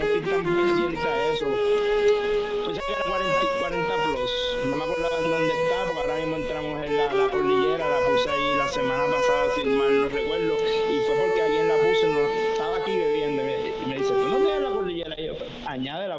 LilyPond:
\new Staff \with { instrumentName = "violin" } { \time 4/4 \tempo 4 = 129 gis'8 g'8 f'4 ais'4 gis'4~ | gis'2 cis''2 | ais'4 b'2.~ | b'2~ b'8. a'8 g'8 fis'16~ |
fis'8. b'4 cis''4 b'4~ b'16~ | b'8. gis'4 a'2~ a'16~ | a'1~ | a'2 g'2 | }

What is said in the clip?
no estoy tan pendiente a eso. Pensé que era 40, 40 plus. No me acordaba en dónde está, porque ahora mismo entramos en la, cordillera. La puse ahí la semana pasada, sin mal no recuerdo. Y fue porque alguien la puse. No, estaba aquí bebiendo. Y me, dice, ¿tú no tienes la cordillera? Y yo, añádela,